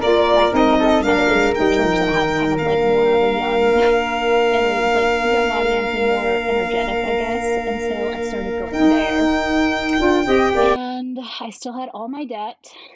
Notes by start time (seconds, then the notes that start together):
0.00 A#3 F4 A#4 D5
0.51 C4 D#4 D#5
0.78 A4
1.02 A#3 D4 A#4 F5
1.28 G#3
1.54 G3 D#4 G5
1.83 F3
2.08 D#3
2.55 A#3 D4 F5
8.71 D#4 G5
9.98 D4 F4
10.25 C4 G4 D#5
10.54 A#3 D5